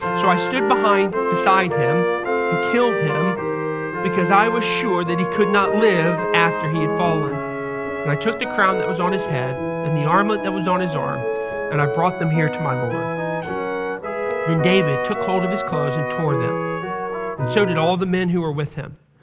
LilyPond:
<<
  \new Staff \with { instrumentName = "trumpet" } { \time 4/4 \tempo 4 = 107 c''4 ais'4 c''4 d''4 | f''4 d''4 c''2~ | c''4 cis''4 dis''4 c''4 | cis''4 e''2 fis''4 |
gis''1~ | gis''4 fis''2 gis''4 | fis''4 e''4 dis''4 e''4 | dis''4 cis''2 b'4 | }
  \new Staff \with { instrumentName = "horn" } { \time 4/4 a'4 g'4 f'2~ | f'4 ais'2 a'4~ | a'4 ais'2 gis'4~ | gis'2. b'4~ |
b'2. cis''4~ | cis''2 b'2 | ais'4 b'2 cis''4 | b'2 ais'4 fis'4 | }
  \new Staff \with { instrumentName = "trombone" } { \time 4/4 f'4 d'4 c'4 ais4 | c'4 g'8 f'8 g'4 f'4~ | f'2 dis'2 | gis4 cis'2 dis'4 |
e'1~ | e'2 dis'4 e'8 dis'8 | cis'4 gis'4 fis'2~ | fis'4 gis'4 fis'8 e'8 dis'4 | }
  \new Staff \with { instrumentName = "tuba" } { \time 4/4 f4 g4 a4 ais4 | a4 g4 dis4 f4~ | f4 ais8 gis8 g4 gis4 | e8 dis8 cis4 cis'4 b8 a8 |
gis8 fis8 e4 e'8 dis'8 cis'8 b8 | a8 gis8 a8 fis8 b4 e4 | fis4 gis8 ais8 b4 ais4 | b4 e4 fis4 b,4 | }
>>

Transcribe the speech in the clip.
So I stood behind, beside him, and killed him. Because I was sure that he could not live after he had fallen. And I took the crown that was on his head and the armlet that was on his arm, and I brought them here to my Lord. Then David took hold of his clothes and tore them, and so did all the men who were with him.